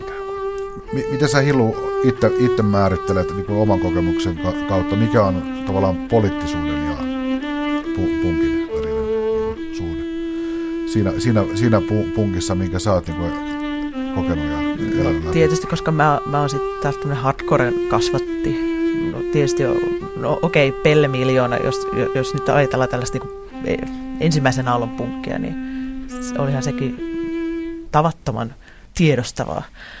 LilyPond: \new Staff \with { instrumentName = "viola" } { \time 4/4 \tempo 4 = 69 g'4 a'4 g'8 fis'8 g'4 | e'4 d'4 c'4 d'4 | c'8 d'8 e'4 a4 e'4~ | e'2. d'4 |
c'8 d'8 e'8 fis'8 g'2 | f'4 e'4 f'4 g'4~ | g'2. c'4~ | c'2 b4 e'4 | }